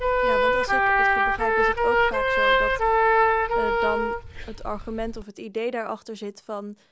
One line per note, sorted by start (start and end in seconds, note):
0.00 0.67 B4
0.67 1.38 G4
1.39 1.74 A4
1.76 2.11 A#4
2.12 2.79 C5
2.79 3.49 A4
3.49 4.20 A#4